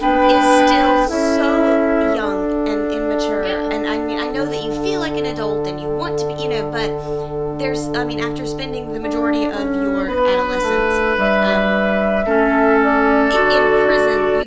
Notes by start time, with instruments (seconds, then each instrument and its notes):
0.00 bassoon B3, clarinet D4, oboe B4, flute G5
1.06 bassoon C#4, clarinet E4, oboe A4, flute E5
2.15 clarinet D4, bassoon D4, flute F#5
4.33 bassoon D3
9.01 bassoon D4
9.53 bassoon C#4
10.06 bassoon B3, oboe B4
10.62 bassoon A3
11.17 bassoon G3, flute E5
12.25 bassoon A3, clarinet C#4, oboe A4
12.82 flute D5
13.33 bassoon D3, clarinet F#4